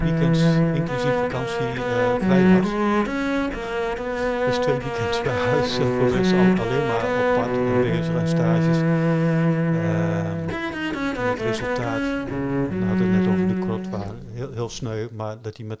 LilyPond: \new Staff \with { instrumentName = "cello" } { \time 4/4 \tempo 4 = 137 e2 b4 ais4 | b4 fis4 gis4 cis'4 | ais4 b2 ais4 | b4 b,4 fis4 ais4 |
b4 b,4 e2~ | e1 | e'8 dis'8 cis'8 b8 a8 b8 cis'4 | cis4 fis2. | }